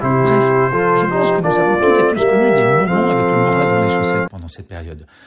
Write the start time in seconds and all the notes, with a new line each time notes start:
0.00 C3 E4 G4 C5
0.71 F3 F4 A4
1.09 D#4 G4
1.42 A#3 D4 F4 D5
1.79 A3 C4
2.15 G3 A#3 G4 E5
2.86 F3 C4 A4 F5